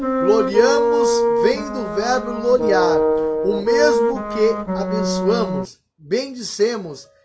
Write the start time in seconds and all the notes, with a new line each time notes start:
0.00 C4
0.53 A#3
1.53 G#3
2.57 D#3
3.65 A#3
4.13 G#3
4.66 F#3